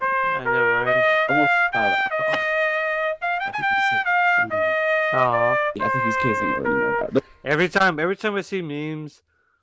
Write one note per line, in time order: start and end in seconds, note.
0.00 0.43 C5
0.45 0.85 A#4
0.85 1.28 D#5
1.28 1.71 F5
1.72 2.10 G5
2.10 3.17 D#5
3.21 3.39 F5
3.39 3.50 G5
3.52 3.62 G#5
3.62 4.05 G5
4.05 4.47 F5
4.50 5.31 D#5
5.31 5.74 D5
5.79 6.64 C5
6.64 7.07 A#4